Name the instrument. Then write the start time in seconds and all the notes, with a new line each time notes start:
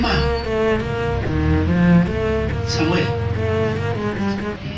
cello
0.03 A#3
0.45 A3
0.80 A#3
1.26 D#3
1.67 F3
2.06 A3
2.51 A#3
3.35 A3
3.76 A#3
3.95 G#3
4.17 G3
4.40 G#3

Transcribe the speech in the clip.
más? Samuel.